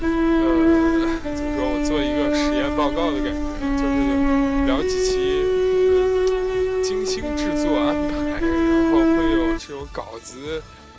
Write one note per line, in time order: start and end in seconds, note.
0.00 1.20 E4
1.23 3.59 D4
3.59 4.79 C#4
4.79 7.19 F#4
7.20 8.39 D4
8.39 9.59 E4